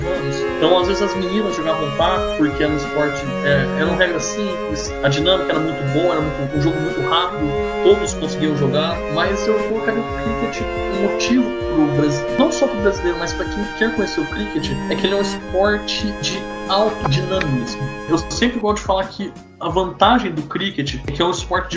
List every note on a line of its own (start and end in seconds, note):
0.00 0.40 C#4
0.00 1.59 F4
0.00 0.78 G#4
0.00 1.61 C#5
0.40 0.80 C4
0.80 1.63 A#3
0.80 1.21 A#4
1.22 2.01 C#5
1.61 2.41 G#3
1.61 3.25 G#4
1.61 2.42 D#5
2.01 2.41 D#5
2.41 3.22 C#4
2.41 4.04 C#5
2.41 3.24 F5
3.24 4.03 F#3
3.24 4.05 A#4
3.24 4.87 D#5
4.03 4.84 G#3
4.03 6.48 G#4
4.03 4.85 C5
4.85 5.67 C#4
4.85 8.91 C#5
4.85 6.49 F5
5.67 6.47 C4
6.47 7.28 A#3
6.47 7.28 F#4
6.47 7.30 F#5
7.28 8.08 G#3
7.28 8.07 G#4
7.28 8.12 F5
8.07 8.90 F#3
8.07 8.88 A#4
8.07 9.74 D#5
8.91 9.72 G#3
8.91 10.54 G#4
8.91 9.72 C5
9.72 10.53 C#3
9.72 10.54 C#5
9.72 11.35 F5
10.54 11.34 A3
10.54 12.97 F4
10.54 11.35 C5
11.34 12.95 A#3
11.34 15.40 A#4
11.34 12.96 D5
12.95 14.57 D#4
12.95 18.61 D#4
12.95 14.58 G5
14.58 15.40 G3
14.58 15.39 A#5
15.40 18.61 G#3
15.40 18.61 C5
15.40 18.61 G#5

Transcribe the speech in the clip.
Vamos. Então, às vezes, as meninas jogavam taco porque era um esporte. É, eram regras simples, a dinâmica era muito boa, era muito, um jogo muito rápido, todos conseguiam jogar, mas eu colocaria o cricket um motivo pro Brasil, não só pro brasileiro, mas para quem quer conhecer o cricket, é que ele é um esporte de alto dinamismo. Eu sempre gosto de falar que a vantagem do cricket é que é um esporte